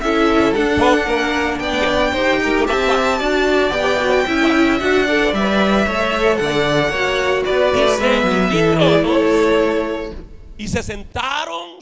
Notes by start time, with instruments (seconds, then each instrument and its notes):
0.00 cello C#4, viola E4, violin A4 E5
0.54 cello D4, viola D4, violin F#5
1.06 cello A#3, violin A#4
1.59 cello B3, violin D5 G5
2.12 cello D#4, viola G4, violin C5
2.42 violin A#4
2.66 cello C4, violin E5 A5
3.19 cello D4, viola F#4, violin D5
3.70 cello B3, viola G4, violin G5
3.99 viola F#4
4.26 cello C#4, viola E4, violin E5
4.80 cello D4, viola F#4, violin F#5
5.06 viola A4, violin D5
5.32 cello G3, viola B4, violin E5
5.85 cello A3, viola A4, violin C#5
6.36 cello D3, violin D5 F#5
6.88 cello A#3, viola F#4, violin C#5
7.45 cello B3, violin B4 D5
7.73 cello A3
7.98 cello G#3, viola B3, violin E5
8.23 cello F#3
8.51 cello E3, viola E4, violin A4
8.78 violin G#4 D5
9.05 cello A3, violin A4 C#5